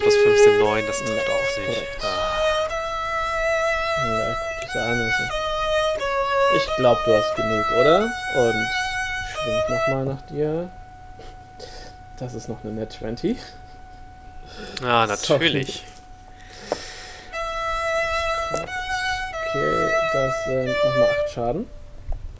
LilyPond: \new Staff \with { instrumentName = "violin" } { \time 4/4 \tempo 4 = 90 gis'4 cis''2 dis''4 | e''2. fis''4 | dis''4 cis''4 dis''4 e''4 | fis''2 dis''8 e''8 fis''4~ |
fis''1~ | fis''1~ | fis''2 e''2 | fis''4 e''2 d''4 | }